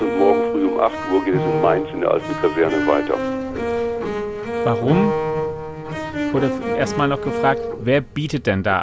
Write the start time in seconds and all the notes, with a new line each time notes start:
0.00 A#3
0.88 D#4
1.33 D#3
2.20 D#4
2.68 D4
3.11 C4
3.57 A#3
4.04 G#3
4.44 A#3
4.90 D#3
5.91 D#4
6.13 D4
6.38 C4
6.61 A#3
6.84 G#3
7.26 A#3